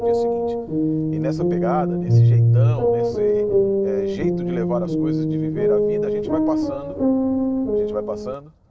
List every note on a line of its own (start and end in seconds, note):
0.00 0.68 A#3
0.68 1.37 D#3
1.38 2.07 F3
2.07 2.77 A#2
2.78 3.13 A#3
3.13 3.48 G#3
3.49 4.19 G3
4.20 4.85 F3
4.85 5.54 D#3
5.55 6.25 G#3
6.29 6.62 D#4
6.62 6.96 C#4
6.99 7.65 C4
7.65 8.34 G#3